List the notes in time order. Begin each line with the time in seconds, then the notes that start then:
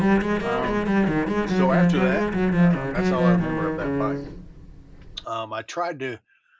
0.00 G3
0.22 G#3
0.40 A#3
0.66 G#3
0.86 G3
1.07 D#3
1.27 G#3
1.48 F#3
1.72 F3
1.95 F#3
2.11 G#3
2.33 F#3
2.53 F3
2.74 C#3
2.96 F#3
3.17 F3
3.38 D#3
3.82 C#3